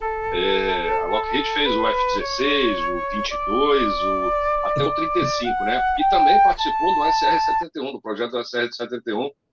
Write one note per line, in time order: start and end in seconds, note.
0.00 1.64 A4
1.64 2.19 B4
2.19 3.28 C#5
3.29 5.43 D5
5.43 5.98 F#5
5.99 6.54 G5
6.57 7.63 A5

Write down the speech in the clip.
é, a Lockheed fez o F-16, o 22, o, até o 35, né? E também participou do SR-71, do projeto do SR-71